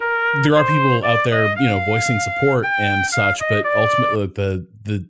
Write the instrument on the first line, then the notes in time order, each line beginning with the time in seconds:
trumpet
0.00 A#4
0.54 C5
1.02 D5
1.30 D#5
1.56 F5
2.62 G5
3.11 F5
3.39 D#5
3.63 D5